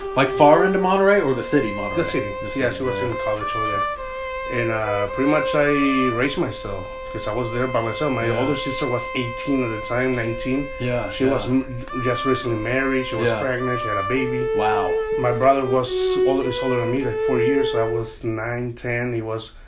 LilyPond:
\new Staff \with { instrumentName = "viola" } { \time 4/4 \tempo 4 = 106 g'2 c''2~ | c''4 b'8 c''8 d''4 c''4~ | c''8 b'8 c''4 d''4 c''4~ | c''1~ |
c''1~ | c''4 d''4 c''2 | d''4 a'2~ a'8 g'8 | fis'4 b'4 a'2 | }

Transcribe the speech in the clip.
like far into Monterrey or the city, Monterrey? The city. The yeah, she was yeah. in college over there. And uh, pretty much I raised myself because I was there by myself. My Yeah. older sister was 18 at the time, 19. Yeah. She yeah. was m- just recently married. She was Yeah. pregnant. She had a baby. Wow. My brother was older, is older than me, like four years. So I was 9, 10. He was